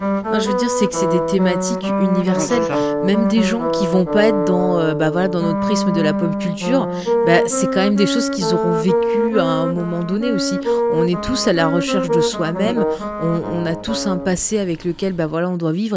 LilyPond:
\new Staff \with { instrumentName = "bassoon" } { \time 4/4 \tempo 4 = 134 g8 a8 b4 e4 fis4 | g4 fis8 e8 d4 g8 fis8 | e4 d2. | g2~ g8. f4 ais16~ |
ais8. c'4 cis'4 a4 ais16~ | ais8. c'4 gis4 cis'4 ais16~ | ais8. gis4 cis'8. c'8 ais8 gis8 | fis8 dis8 gis4 gis,4 cis4 | }